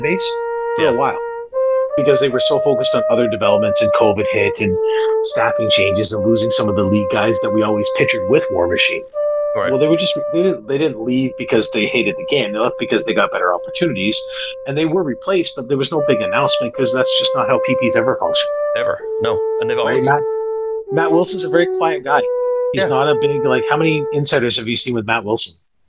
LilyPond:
\new Staff \with { instrumentName = "horn" } { \time 4/4 \tempo 4 = 79 ais'2 c''8 d''8 dis''4~ | dis''8 d''4 c''16 ais'16 a'4 d''4 | c''1 | d''2 c''2~ |
c''1~ | c''4 d''4 c''2 | d''4 a'2~ a'8 g'8 | fis'4 b'4 a'2 | }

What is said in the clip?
base for Yeah. a while because they were so focused on other developments and COVID hit and staffing changes and losing some of the league guys that we always pictured with War Machine. Right. Well, they were just they didn't they didn't leave because they hated the game. They left because they got better opportunities, and they were replaced. But there was no big announcement because that's just not how PP's ever functioned. Ever no, and they've Right? always Matt, Matt Wilson's a very quiet guy. He's Yeah. not a big like. How many insiders have you seen with Matt Wilson?